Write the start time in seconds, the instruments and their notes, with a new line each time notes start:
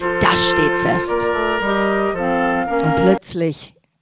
0.00 bassoon F3, clarinet F4, oboe A4, flute C5
1.06 bassoon A#3, oboe A#4, flute D5
1.32 bassoon A3
1.60 bassoon G3, clarinet G4, flute D#5
2.12 bassoon F3, clarinet C4, oboe A4, flute F5
2.65 bassoon A#3, clarinet C#4, oboe A#4